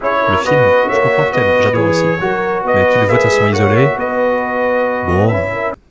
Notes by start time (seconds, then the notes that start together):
0.00 C#4 E4 G#4 C#5
0.23 A#4
0.44 B3 F#4 B4 D#5
0.87 A#3 C#5 E5
1.32 B3 B4 D#5
1.73 E3 G#4 C#5
2.20 F#3 F#4 A#4
2.63 B3 B4 D#5
3.08 A#3 G#4 E5
3.30 G#3
3.51 A#3 F#4 C#5 F#5
3.76 E5
3.96 B3 B4 D#5
5.27 C#4 E4 E5
5.52 A#4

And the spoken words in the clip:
le film, je comprends que t'aimes, j'adore aussi. Mais tu le vois de façon isolée. Bon. euh,